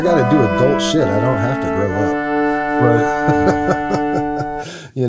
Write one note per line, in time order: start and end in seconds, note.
0.00 0.94 G3
0.00 0.48 B3
0.00 0.92 B4
0.00 1.88 E5
0.48 0.94 E4
0.95 1.86 A3
0.95 1.85 C#4
0.95 4.64 A4
1.85 4.63 D3
1.85 4.62 D4
1.85 4.64 F#5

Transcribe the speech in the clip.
gotta do adult shit. I don't have to grow up. Right. You